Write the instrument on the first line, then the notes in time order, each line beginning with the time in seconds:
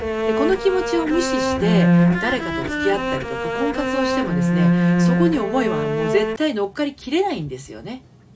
cello
0.00 A3
0.54 A#3
1.09 C4
1.60 F3
2.14 F4
2.39 E4
2.68 D4
2.94 C4
3.21 A#3
3.74 C4
4.26 F3
5.34 A3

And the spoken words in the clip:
でこの気持ちを無視して誰かと付き合ったりとか婚活をしてもですねそこに思いはもう絶対乗っかりきれないんですよね。